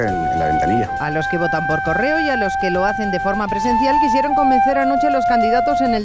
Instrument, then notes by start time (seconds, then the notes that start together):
flute
0.00 F#5
0.86 G5
3.45 A5
4.29 G5
4.71 F5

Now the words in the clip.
en, en la ventanilla. A los que votan por correo y a los que lo hacen de forma presencial quisieron convencer anoche a los candidatos en el